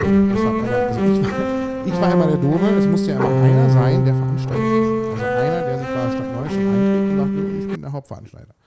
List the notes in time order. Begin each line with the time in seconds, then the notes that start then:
0.02 G3
0.34 A3
0.65 B3
0.96 G3
1.30 C4
1.91 F3
2.55 G3
3.23 C3
4.53 A3
5.18 B3
5.82 C4
6.47 G3